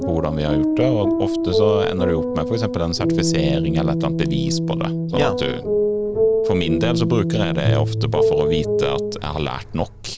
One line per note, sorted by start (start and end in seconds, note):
0.00 0.47 C#4
0.47 0.97 D#4
1.02 1.50 E4
1.50 1.97 A3
1.97 2.97 B3
2.99 5.12 E3
5.12 5.62 B3
5.64 6.14 G#3
6.15 6.64 A3
6.64 7.63 E3
7.63 8.13 A2
8.14 8.63 A3
8.63 9.13 G#3